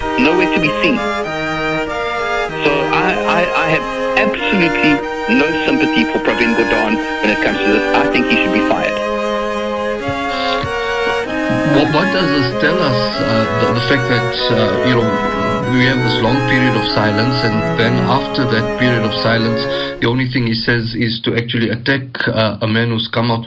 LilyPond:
<<
  \new Staff \with { instrumentName = "violin" } { \time 4/4 \tempo 4 = 96 dis''4. f''8 g''4 f''4 | dis''2. f''4 | g''2 gis''4 g''4~ | g''4 dis''2. |
f''4 fis''4 gis''2 | dis''4 e''4 fis''4 dis''4 | e''4 fis''4 gis''4 e''4~ | e''4 dis''2 cis''4 | }
  \new Staff \with { instrumentName = "saxophone" } { \time 4/4 ais'4 c''8 d''8 dis''4 d''4 | ais'4 c''2 ais'4~ | ais'1 | g'2 c''2 |
cis''2 dis''4 cis''4 | c''4 cis''2 b'4~ | b'4. a'8 gis'2~ | gis'1 | }
  \new Staff \with { instrumentName = "cello" } { \time 4/4 g'4 gis'4 ais'4. gis'8 | g'4 gis'2 f'4 | dis'2 f'4 dis'4 | d'4 dis'4 gis'2~ |
gis'4 ais'4 dis'4 f'8 fis'8 | gis'2 fis'2 | b8 cis'8 dis'2. | cis'2 c'4 f'4 | }
  \new Staff \with { instrumentName = "cello" } { \time 4/4 dis'4 gis4 dis4 ais4 | dis4 gis8 ais8 c'4 d'4 | dis'2 d'4 dis'4 | b4 c'4 gis2 |
cis'8 c'8 ais4 c'4 cis'4 | gis4 cis'8 b8 ais4 b8 a8 | gis4 b,4 c'4 cis'4 | e8 fis8 gis2 cis4 | }
>>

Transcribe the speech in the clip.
Nowhere to be seen. So I, I, I have absolutely no sympathy for Pravin Gordhan when it comes to this. I think he should be fired. What, what, does this tell us? Uh, the, the, fact that uh, you know we have this long period of silence, and then after that period of silence, the only thing he says is to actually attack uh, a man who's come up